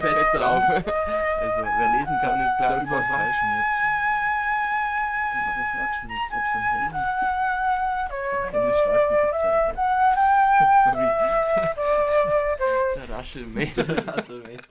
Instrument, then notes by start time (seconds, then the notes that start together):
flute
0.00 D#5
0.40 F#5
0.84 D#5
1.63 G#5
2.04 F#5
2.84 G#5
6.08 A#5
6.29 G#5
6.91 F#5
8.10 C#5
8.52 D5
9.32 E5
9.75 F#5
10.15 G5
10.94 E5
11.76 D5
12.59 C5